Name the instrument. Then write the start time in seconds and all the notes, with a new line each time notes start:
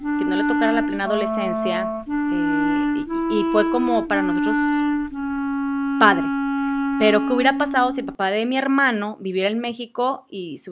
clarinet
0.00 D4
1.01 A3
2.06 D4
3.06 E4
4.07 D4
5.10 C#4